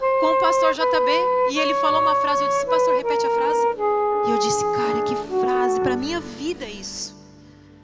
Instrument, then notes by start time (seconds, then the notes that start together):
saxophone
0.00 C5
0.78 B4
1.53 C#5
2.65 B4
3.01 A#4
3.75 G#4
5.26 F#4